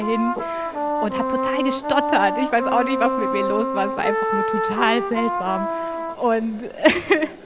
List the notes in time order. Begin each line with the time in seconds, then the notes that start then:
0.00 F4
0.38 E4
0.74 D4
1.09 C4
1.81 D4
2.55 C4
4.02 A4
4.76 G4
5.14 F4
5.45 E4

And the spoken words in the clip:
hin und hat total gestottert. Ich weiß auch nicht, was mit mir los war. Es war einfach nur total seltsam. Und